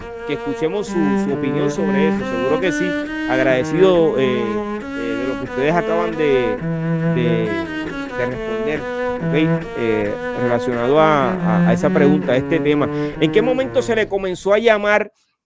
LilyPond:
\new Staff \with { instrumentName = "cello" } { \time 4/4 \tempo 4 = 137 ais2 g4 d4 | g4 c'4 d'4 dis'4 | dis4 gis2 cis'4~ | cis'8 b8 a4 b4 e4~ |
e4 e'8 dis'8 cis'8 b8 a4 | b4 e4 ais4 b4~ | b8 ais8 gis8 fis8 f4 fis4 | cis4 d4 dis4 ais,4 | }